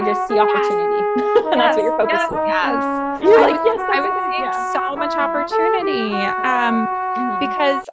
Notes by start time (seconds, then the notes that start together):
0.00 F#4
0.29 G#4
1.43 D#4
2.02 E4
2.33 D#4
2.62 C#4
3.20 D#4
3.46 E4
3.76 F#4
4.96 E4
5.51 A4
5.80 G4
6.11 F#4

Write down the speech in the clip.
just see opportunity. and that's what you're focused yes, on. Yes. You're I like, was- yes, I was seeing Yeah. so much Mhm. opportunity. Um, Mhm. because